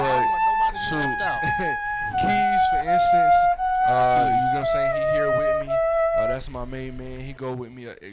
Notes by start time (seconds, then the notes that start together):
0.00 A5
0.73 G#5
2.11 F#5
2.85 F5
3.55 F#5
4.61 E5
4.92 D#5
5.67 E5